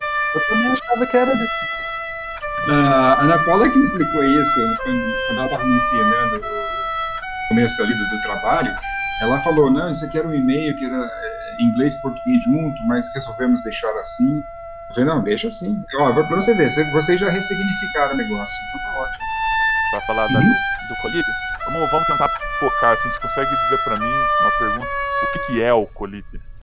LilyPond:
\new Staff \with { instrumentName = "oboe" } { \time 4/4 \tempo 4 = 75 d''4 e''2 d''4~ | d''4 e''4 c''4 d''4 | e''4 fis''2 g''4 | e''1~ |
e''1 | fis''1 | a''4 g''4 fis''4 e''4 | d''4 e''4 d''4 cis''4 | }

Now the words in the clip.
Eu também achava que era disso. A Ana Paula que me explicou isso, quando, quando ela estava me ensinando o começo ali do, do, trabalho, ela falou, não, isso aqui era um e-mail que era é, inglês e português junto, mas resolvemos deixar assim. Eu falei, não, deixa assim. Para você ver, vocês já ressignificaram o negócio, então tá ótimo. Você vai falar uhum. do, do colírio? Vamos, vamos tentar focar, assim, você consegue dizer para mim, uma pergunta, o que, que é o colírio?